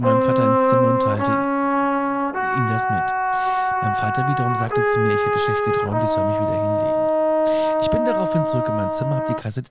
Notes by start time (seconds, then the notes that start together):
0.02 C4
1.17 C#4
2.34 F#4
4.70 G#4
5.91 D#4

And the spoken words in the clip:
meinem Vater ins Zimmer und teilte ihm das mit. Mein Vater wiederum sagte zu mir, ich hätte schlecht geträumt, ich soll mich wieder hinlegen. Ich bin daraufhin zurück in mein Zimmer, habe die Kassette